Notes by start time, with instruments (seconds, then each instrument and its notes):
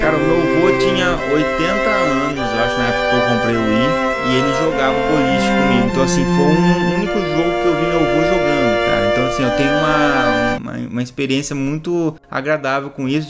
0.00 cello C3, viola E4, violin G4 C5
1.15 cello C4, viola G4, violin C5 E5
2.35 cello B3, violin D5 G5
3.51 cello C4, violin C5 E5
4.12 cello A#3
4.68 cello A3, viola C4, violin F5
5.29 cello G3
5.87 cello F3, viola F4, violin A5
7.04 cello A#3, violin D5 F5
9.40 cello B3, viola D4, violin G5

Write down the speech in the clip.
Cara, o meu avô tinha 80 anos, eu acho, na época que eu comprei o Wii. E ele jogava o boliche comigo. Então, assim, foi um único jogo que eu vi meu avô jogando, cara. Então, assim, eu tenho uma, uma, uma experiência muito agradável com isso.